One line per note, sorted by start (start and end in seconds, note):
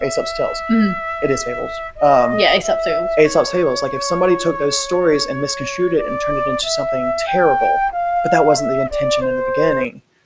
0.00 1.92 E5
1.95 2.60 D#5
2.61 3.23 E5
3.23 5.96 C#5
5.96 6.61 D5
6.62 7.26 E5
7.26 7.91 G5
7.91 8.56 F5
8.56 8.89 E5
8.90 9.21 D5
9.21 9.85 C5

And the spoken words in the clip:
Aesop's tales. Mhm. It is fables. Um, Yeah, Aesop's Sales. Aesop's fables. Like if somebody took those stories and misconstrued it and turned it into something terrible, but that wasn't the intention in the beginning.